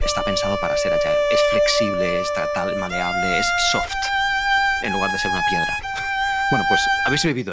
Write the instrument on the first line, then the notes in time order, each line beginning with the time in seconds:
violin
0.01 D5
2.89 F5
3.89 G5
4.83 G#5
5.82 G5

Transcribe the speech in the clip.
está pensado para ser agile. Es flexible, está tal, maleable, es soft, en lugar de ser una piedra. Bueno, pues habéis vivido